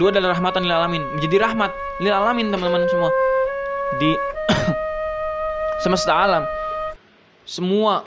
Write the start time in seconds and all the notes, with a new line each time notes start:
0.00 C#5
2.63 C5
3.45 C#5
4.33 D#5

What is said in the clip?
kedua adalah rahmatan lil alamin, menjadi rahmat lil alamin teman-teman semua. Di semesta alam semua